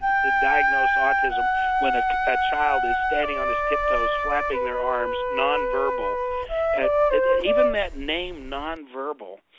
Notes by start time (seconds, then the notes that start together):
0.00 G5
1.29 F#5
3.23 D5
4.52 B4
6.48 E5
6.81 D5
7.10 C5
7.44 D5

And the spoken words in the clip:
diagnose autism when a, a child is standing on his tiptoes, flapping their arms, nonverbal. Uh, even that name, nonverbal.